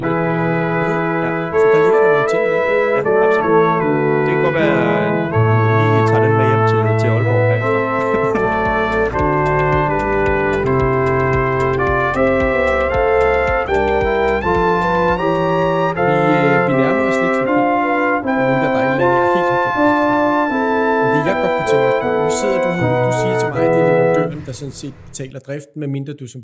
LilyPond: <<
  \new Staff \with { instrumentName = "trumpet" } { \time 4/4 \tempo 4 = 79 b'2 cis''8 d''8 e''4 | d''8 cis''8 b'2 cis''4 | a'4 e''2 d''4 | c''4 b'4 c''4. d''8 |
e''4 f''4 g''4 a''4 | ais''4 f''4 e''4 f''4 | g''4 a''2. | g''4 fis''2 e''4 | }
  \new Staff \with { instrumentName = "horn" } { \time 4/4 gis'2 a'4 b'4 | a'4 fis'4 e'2~ | e'2 a'2 | fis'4 g'2. |
c''2 ais'4 a'8 b'8 | cis''4 c''2~ c''8 b'8 | c''2 d''4 a'4 | b'8 c''8 a'8 c''8 b'8 a'8 gis'4 | }
  \new Staff \with { instrumentName = "trombone" } { \time 4/4 e'1 | a2 gis4 a4~ | a4. b8 c'4 a4 | d'2 e'4. f'8 |
g'4 a'4 d'8 e'8 f'4 | g'4 a'4 g'4 f'4 | e'4 f'2 e'4~ | e'2 dis'4 b4 | }
  \new Staff \with { instrumentName = "tuba" } { \time 4/4 e2 a4. gis8 | fis8 e8 d4 e4 a,4~ | a,2 a4 fis4 | d4 g4 c2 |
c'8 b8 a4 g4 f4 | e4 f4 c'4 d'4 | c'4 f'4 d'4 c'4 | b8 a8 b4 b,4 e4 | }
>>